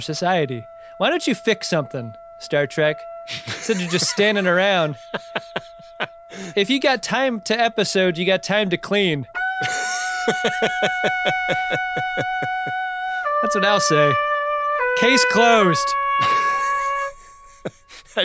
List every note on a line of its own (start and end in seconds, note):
0.00 9.34 E5
9.34 13.24 F#5
13.24 14.79 D5
14.79 15.57 B4
15.57 17.13 C#5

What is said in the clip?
society. Why don't you fix something, Star Trek? Instead of just standing around. If you got time to episode, you got time to clean. That's what I'll say. Case closed. I